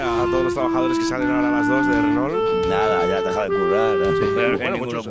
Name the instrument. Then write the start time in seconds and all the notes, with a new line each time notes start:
clarinet
0.00 F4
0.57 E4
1.15 D4
2.30 A4
3.47 G4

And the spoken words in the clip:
A todos los trabajadores que salen ahora a las 2 de Renault. Nada, ya has dejado de currar. ¿no? Sí, bueno, muchos, ya.